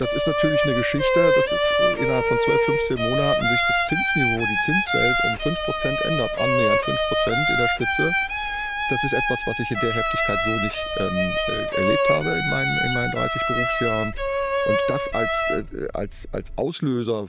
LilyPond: \new Staff \with { instrumentName = "violin" } { \time 4/4 \tempo 4 = 123 d''2 c''4 d''4 | ais'2 dis''4 f''4 | g''4 gis''4 f''4 dis''4~ | dis''4 cis''4 dis''4 f''4 |
g''4 gis''2. | e''2 dis''2 | cis''4 fis''2 e''4~ | e''4 cis''2 e''4 | }